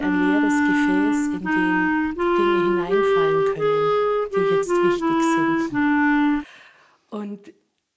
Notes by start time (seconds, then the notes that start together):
0.00 D4
1.42 D#4
2.15 F4
2.86 G4
3.56 G#4
4.31 G4
4.65 F4
4.97 E4
5.70 D4